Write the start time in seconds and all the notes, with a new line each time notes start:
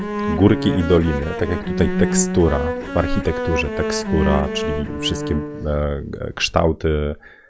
0.00 G#3
0.40 C#3
0.79 C#4
1.03 B3
1.22 A#3
1.42 G#3
1.65 F#3
2.40 B3
2.86 C#4
3.24 B3
3.65 A3
4.05 G3
4.44 A3
4.86 D3